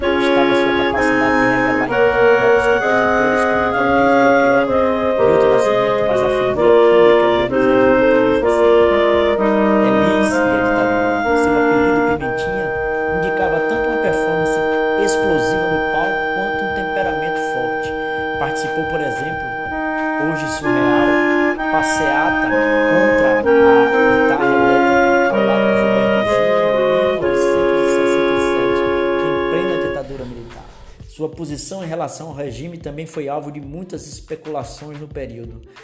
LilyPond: <<
  \new Staff \with { instrumentName = "clarinet" } { \time 4/4 \tempo 4 = 64 cis''4 gis''4 fis''2 | f''4 dis''2 d''4 | c''4 d''4 dis''4 f''4~ | f''4 g''2.~ |
g''1~ | g''2 gis''4 g''4 | gis''4 g''4 f''4 dis''4~ | dis''4 cis''2. | }
  \new Staff \with { instrumentName = "horn" } { \time 4/4 gis'2 cis''4 dis''4 | cis''4 c''2 ais'4 | g'8 a'8 ais'2 c''4 | ais'1~ |
ais'1~ | ais'1 | c''4 ais'4 gis'8 cis''4. | c''4 gis'2. | }
  \new Staff \with { instrumentName = "clarinet" } { \time 4/4 f'4 dis'4 ais'4 gis'4~ | gis'4. g'8 gis'8 fis'8 f'4 | dis'4 f'4 dis'2 | d'4 dis'2.~ |
dis'1~ | dis'2 f'4 dis'4~ | dis'4 cis'8 dis'8 f'4 ais'4 | gis'8 fis'8 f'2. | }
  \new Staff \with { instrumentName = "bassoon" } { \time 4/4 cis'4 c'4 ais4 c'4 | cis'4 c'8 ais8 gis4 ais4 | c'4 ais8 gis8 g4 gis4 | ais4 dis2.~ |
dis1~ | dis4 dis'4 d'4 dis'4 | gis4 ais8 c'8 cis'4 g4 | gis4 cis2. | }
>>